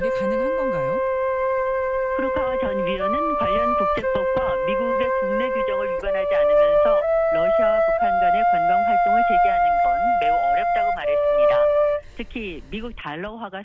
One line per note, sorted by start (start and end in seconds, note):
0.00 2.99 C5
2.99 3.99 D5
4.01 6.01 C5
6.04 7.01 D5
7.01 7.98 E5
7.98 10.98 F5
11.02 12.02 D5